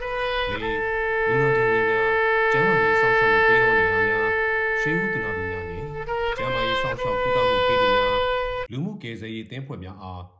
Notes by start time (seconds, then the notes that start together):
0.00 B4
0.60 A4
6.07 A#4
6.37 C5
6.97 B4